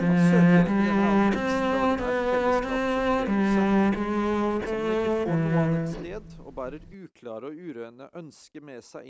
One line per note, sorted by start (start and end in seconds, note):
0.00 0.66 F3
0.67 1.32 G3
1.34 1.98 C4
1.98 2.63 B3
2.63 3.26 C4
3.26 3.92 G3
3.94 4.60 G#3
4.65 5.27 A3
5.27 5.93 E3